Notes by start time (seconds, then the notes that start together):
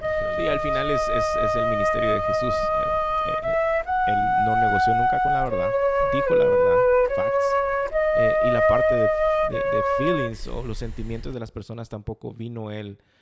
0.00 D#5
3.42 E5
3.85 F#5
5.48 C#5
6.26 B4
7.08 C#5
7.90 D#5
9.50 C#5